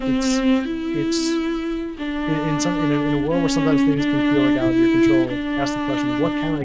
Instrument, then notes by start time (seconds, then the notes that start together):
viola
0.00 C4
0.65 E4
1.98 D4
3.31 C#4
3.97 D4
4.60 E4
5.29 D4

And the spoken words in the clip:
it's, it's in, in some, in a, in a world where sometimes things can feel like out of your control, like ask the question, like, what can I